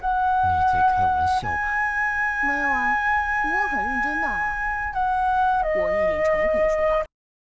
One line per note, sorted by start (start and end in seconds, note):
0.00 1.41 F#5
1.42 4.93 G#5
4.93 5.62 F#5
5.62 7.03 D#5